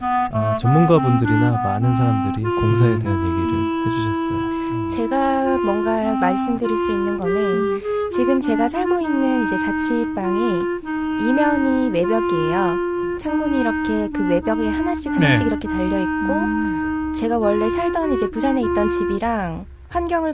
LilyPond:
\new Staff \with { instrumentName = "clarinet" } { \time 4/4 \tempo 4 = 100 b8 a8 b8 c'8 d'8 b8 c'4 | f'4 e'2.~ | e'4 f'4 c'4 f'4 | g'4 gis'8 f'8 d'8 dis'16 f'16 dis'4~ |
dis'4 f'4 dis'2 | f'2 dis'4. d'8 | dis'4 d'4 dis'2~ | dis'4 f'4 fis'8 dis'8 f'4 | }